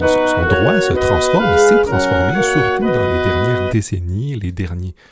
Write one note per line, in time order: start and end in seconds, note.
0.00 0.44 B3
0.00 0.45 D#4
0.00 0.94 F#4
0.00 0.48 B4
0.44 0.91 A#3
0.44 1.39 F#4
0.44 0.95 C#5
0.92 1.39 B3
0.92 1.85 B4
0.92 1.38 D#5
1.38 1.88 G#3
1.38 1.86 G#4
1.38 1.85 F5
1.85 2.35 F#3
1.85 2.32 C#4
1.85 2.32 A#4
1.85 2.82 F#5
2.32 2.82 A#3
2.32 3.73 F#4
2.32 2.80 C#5
2.81 3.73 B3
2.81 3.73 B4
2.81 3.73 D#5